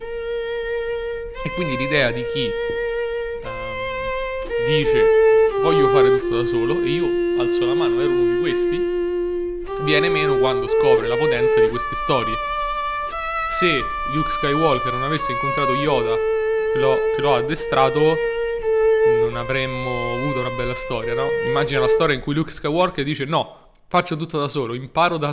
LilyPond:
\new Staff \with { instrumentName = "viola" } { \time 4/4 \tempo 4 = 87 ais'2 c''4 ais'4~ | ais'4 c''4. ais'8 a'4 | g'4 f'2.~ | f'2 g'4. a'8 |
ais'8 a'8 d''2 e''4 | d''2 cis''4 a'4~ | a'4. ais'4. a'4 | c''2~ c''8 ais'4 a'8 | }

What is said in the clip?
E quindi l'idea di chi um, dice voglio fare tutto da solo e io alzo la mano, ero uno di questi, viene meno quando scopre la potenza di queste storie. Se Luke Skywalker non avesse incontrato Yoda che lo, che lo ha addestrato, non avremmo avuto una bella storia, no? Immagina la storia in cui Luke Skywalker dice no, faccio tutto da solo, imparo da